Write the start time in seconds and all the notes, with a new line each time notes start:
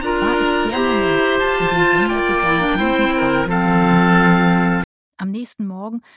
0.00 D4 F4 A#4 A#5
0.71 E4 G4 C5
1.39 F4 A5
1.74 F4
2.08 A#3 D5 G5
2.45 E4
2.60 D4
2.77 C4 E4 C5
3.16 A#4
3.45 F3 C4 A4 F5